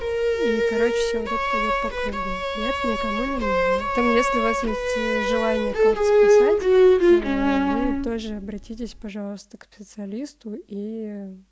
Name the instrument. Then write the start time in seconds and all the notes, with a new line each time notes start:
viola
0.00 A#4
1.26 C#5
1.90 B4
2.12 C#5
3.40 C5
3.79 C#5
4.67 B4
5.74 A4
5.95 G#4
6.61 F#4
7.00 F4
7.23 C#4